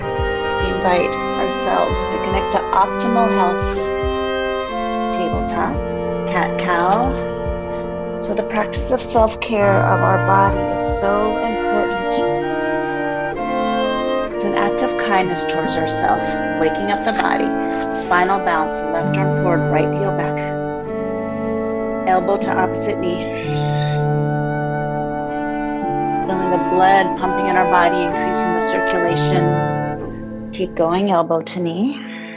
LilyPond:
<<
  \new Staff \with { instrumentName = "flute" } { \time 4/4 \tempo 4 = 64 dis''2. d''4 | dis''4 f''4 d''2~ | d''2~ d''16 ais'4 f''8.~ | f''4~ f''16 g''4 f''8 dis''8 d''8.~ |
d''16 g''2. fis''8.~ | fis''2~ fis''16 e''4.~ e''16~ | e''4 fis''2~ fis''8 g''8 | a''4 g''4 fis''8 e''8 fis''4 | }
  \new Staff \with { instrumentName = "oboe" } { \time 4/4 ais'4 c''2 b'4 | c''2 ais'2~ | ais'2~ ais'16 f'4 ais'8.~ | ais'2~ ais'16 c''4 ais'8.~ |
ais'2~ ais'16 a'4.~ a'16~ | a'1~ | a'1~ | a'4 b'4 a'2 | }
  \new Staff \with { instrumentName = "horn" } { \time 4/4 g'2 a'4 g'4~ | g'4 f'2.~ | f'2~ f'16 d'4. dis'16~ | dis'16 f'8 d'8 dis'8 d'8 c'4 f'8.~ |
f'16 dis'2 e'4 d'8.~ | d'2~ d'16 cis'4.~ cis'16~ | cis'4 d'2. | e'4 d'4. cis'8 d'4 | }
  \new Staff \with { instrumentName = "double bass" } { \time 4/4 dis'4 c'4 fis4 g4 | c'4 a4 ais2~ | ais2~ ais16 ais,4 ais8 c'16~ | c'16 d'8 ais8 dis'4 a4 ais8.~ |
ais16 dis4 d'4 cis'4 d'8.~ | d'16 d2 a4.~ a16~ | a4 d2 d'4 | cis'4 b4 a4 d4 | }
>>